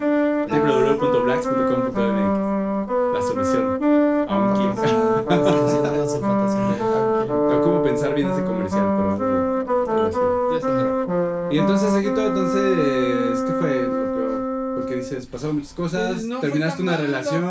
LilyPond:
\new Staff \with { instrumentName = "bassoon" } { \time 4/4 \tempo 4 = 126 d'4 a4 b4 c'4 | g2 b4 c'4 | d'4 g4 a4 d4~ | d4 g4~ g16 a4 d8.~ |
d4~ d16 fis4 g4 c'8.~ | c'16 b8 a8 b4 c'4 f8.~ | f16 g4 c'2~ c'8.~ | c'1 | }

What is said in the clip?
www.blacks.com.mx La solución. A un kick. la solución a una sulfatación de ojo. Ok. Ocupo pensar bien ese comercial, pero algo, algo así va. Ya saldrá. Y entonces, Seguito, entonces, ¿qué fue lo peor? Porque dices, pasaron muchas cosas, Pues no terminaste una malo, relación.